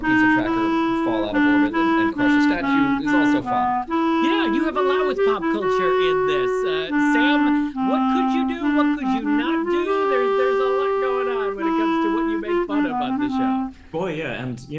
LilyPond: \new Staff \with { instrumentName = "clarinet" } { \time 4/4 \tempo 4 = 140 dis'4 e'2 d'4 | e'4 d'4 cis'4 d'4 | b4 e'2 fis'4 | g'8 e'8 fis'2. |
d'2 c'2 | d'4 c'8 d'8 e'8 f'8 g'4~ | g'2. e'4~ | e'4 f'8 d'8 b8 c'16 d'16 c'4 | }